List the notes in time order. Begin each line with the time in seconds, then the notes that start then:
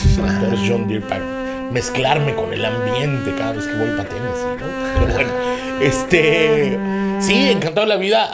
0.00 G3
1.00 C4
1.77 B3
2.04 A3
2.58 B3
3.04 C#4
3.55 D4
4.07 B3
4.60 C4
5.10 B3
5.59 C4
6.08 A3
6.61 G3